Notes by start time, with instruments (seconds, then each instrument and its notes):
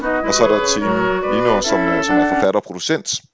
0.00 bassoon B3, clarinet D#4, oboe F#4, flute D#5
0.21 bassoon G#3, clarinet E4, oboe B4
0.33 clarinet F#4
0.40 bassoon E3, clarinet G#4, flute C#5
0.60 bassoon C#3
0.80 bassoon F#3, clarinet F#4, oboe A#4
1.22 bassoon B3, oboe B4, flute D5
1.63 bassoon C#4, clarinet E4, oboe A4, flute E5
2.04 clarinet D4, bassoon D4, flute F#5
2.27 clarinet C#4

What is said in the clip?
Og så er der Team Minor, som, øh, som er forfatter og producent,